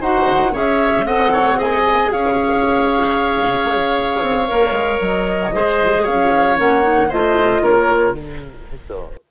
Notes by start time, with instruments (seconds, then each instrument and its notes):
0.00 bassoon D#4, clarinet F#4, oboe C5, flute F#5
0.52 bassoon C#4, clarinet G#4, oboe C#5, flute E5
1.04 bassoon C4, clarinet A4, oboe D#5, flute F#5
1.32 oboe C#5
1.56 clarinet G#4, oboe D#5, flute G#5
2.11 bassoon C#4, oboe C#5, flute F5
4.22 bassoon C4
4.46 bassoon A#3, clarinet A#4
4.71 bassoon G#3
5.00 bassoon F#3, flute D#5
5.52 bassoon G#3, clarinet G#4, oboe C5
6.02 bassoon C#4, oboe C#5, flute F5
6.56 bassoon A#3, clarinet C#4, flute F#5
6.82 clarinet D#4
7.08 bassoon A3, clarinet F4, oboe C5, flute D#5
7.61 bassoon A#3, oboe A#4, flute C#5